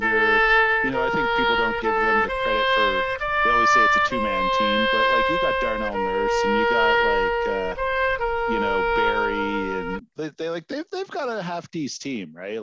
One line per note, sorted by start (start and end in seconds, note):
0.01 0.92 A4
0.93 1.83 A#4
1.83 2.27 A4
2.27 3.18 C5
3.20 4.10 D5
4.10 5.92 C5
5.93 7.75 A#4
7.76 8.19 C5
8.19 9.99 A#4